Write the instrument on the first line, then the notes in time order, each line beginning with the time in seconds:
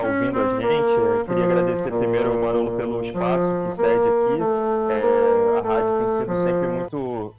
bassoon
0.02 C#4
0.32 C4
0.61 A#3
1.27 F3
1.88 A#2
3.13 F3
3.76 A#3
4.38 A3
5.01 A#3
5.62 A3
6.27 F3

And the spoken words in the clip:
ouvindo a gente. É, queria agradecer primeiro, Manolo, pelo espaço que cede aqui. É, a rádio tem sido sempre muito